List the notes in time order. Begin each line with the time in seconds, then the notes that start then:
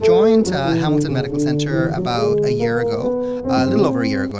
0.00 A3
0.45 F#3
0.64 E3
0.85 D3
1.08 C#3
1.29 D3
1.70 E3
1.96 F#3
2.15 G#3
2.59 A#3
3.00 B3
3.43 C4